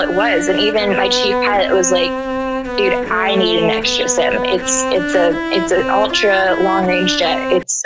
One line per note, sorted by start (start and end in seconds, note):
0.00 0.76 D4
0.77 1.53 B3
1.56 2.65 C4
2.65 3.03 B3
3.09 3.82 A3
3.82 4.58 B3
4.60 4.96 C4
4.96 5.32 D4
5.32 5.70 E4
5.73 6.10 C4
6.10 6.47 F4
6.47 6.85 E4
6.85 7.23 D4
7.23 7.61 C4